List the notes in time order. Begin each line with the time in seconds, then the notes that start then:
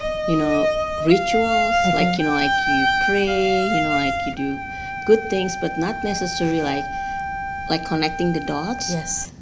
0.00 D#5
1.09 F5
2.18 G5
3.27 F5
4.35 G5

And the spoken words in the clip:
you know rituals mm-hmm. like you know like you pray you know like you do good things but not necessarily like like connecting the dots. Yes.